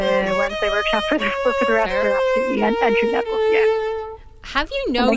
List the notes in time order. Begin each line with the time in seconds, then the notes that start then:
0.00 C5
0.26 C#5
0.49 D#5
1.18 C#5
1.88 C5
2.56 A#4
3.24 A4